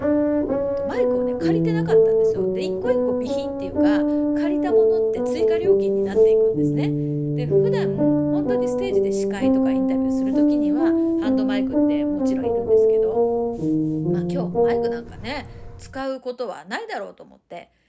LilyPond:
\new Staff \with { instrumentName = "tuba" } { \time 4/4 \tempo 4 = 128 d'4 cis'4 b4 e4 | a4 fis4 b4 cis'4 | d'2 a4 b8 a8 | g4 a4 d2 |
g4 d'4 b4 g4 | c'2 d'4 e'4 | c'4 d'4 c'8 ais8 a4 | ais4 dis4 f4 ais4 | }